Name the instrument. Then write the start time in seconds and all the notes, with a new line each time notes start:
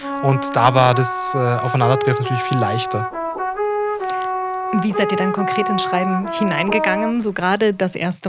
trombone
0.00 C#4
0.92 F#4
1.80 G#4
2.23 F#4
3.12 E4
3.37 F#4
3.56 G#4
3.99 F#4
4.93 G#4
5.37 F#4
6.23 E4
6.69 D#4